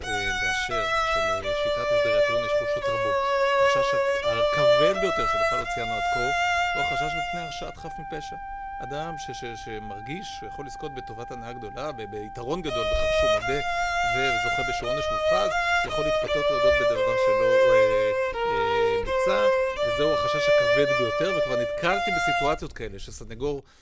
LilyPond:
\new Staff \with { instrumentName = "violin" } { \time 4/4 \tempo 4 = 85 fis''4 e''4 d''2 | cis''2 d''4 e''4 | f''2. g''4~ | g''1~ |
g''2 dis''4 f''4~ | f''4 dis''4 f''8 dis''8 d''4 | c''2 ais'4 c''4 | d''2. f''4 | }